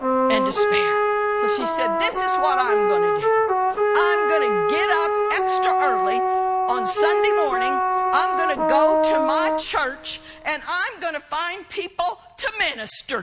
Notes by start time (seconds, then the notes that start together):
0.00 C4
0.55 G#4
1.60 E4
2.14 F#4
2.67 G#4
3.21 A4
3.48 F#4
3.76 G#4
5.36 F#4
6.95 G#4
7.50 F#4
8.57 D#4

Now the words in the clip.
and despair. So she said, This is what I'm going to do. I'm going to get up extra early on Sunday morning. I'm going to go to my church and I'm going to find people to minister